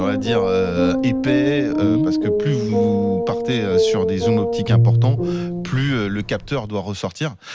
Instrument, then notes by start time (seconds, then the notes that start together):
tuba
0.00 C4
0.25 A#3
0.76 C4
1.25 D4
1.72 D#4
2.21 G#3
2.72 A#3
3.69 A3
4.20 A#3
4.68 A#2
5.18 F3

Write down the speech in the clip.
on va dire, euh, épais, euh, mhm. parce que plus vous partez sur des zooms optiques importants, plus le capteur doit ressortir.